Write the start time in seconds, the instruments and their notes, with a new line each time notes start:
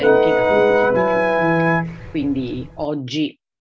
0.00 tuba A3, trombone D#4, horn B4, trumpet F#5
0.49 tuba G#3
0.93 tuba F#3, trombone E4, trumpet G#5
1.38 tuba E3